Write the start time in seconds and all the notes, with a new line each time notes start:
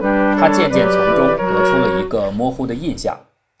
0.00 G3 D4 G4 B4
0.36 A4 C#5
0.69 F#3 G4 B4 D5
1.05 E3
1.37 F#3 F#4 A#4 C#5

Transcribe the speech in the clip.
他渐渐从中得出了一个模糊的印象，